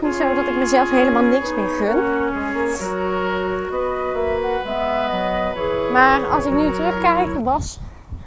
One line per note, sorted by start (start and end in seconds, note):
0.00 0.92 C#3
0.00 1.39 F4
0.00 1.85 G#4
0.00 3.70 C#5
0.96 1.40 C#4
1.40 1.86 B3
1.40 1.86 D#4
1.85 2.32 A#3
1.85 2.79 C#4
1.85 2.31 F#4
2.31 2.53 G#3
2.31 2.77 G#4
2.53 2.76 A#3
2.78 3.69 F#3
2.78 4.63 F#4
2.78 3.71 A#4
3.69 4.13 B3
3.69 6.44 B4
3.69 4.15 D#5
4.13 4.59 A#3
4.13 4.38 E5
4.41 4.64 F#5
4.64 5.10 G#3
4.64 5.56 B3
4.64 5.07 E5
5.07 5.54 F#3
5.07 5.53 D#5
5.54 6.46 E3
5.54 6.46 G#4
5.54 7.39 C#5
6.44 7.41 F#3
6.44 6.92 F#4
6.44 7.36 A#4
6.94 7.40 E4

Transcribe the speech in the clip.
niet zo dat ik mezelf helemaal niks meer gun. Maar als ik nu terugkijk, was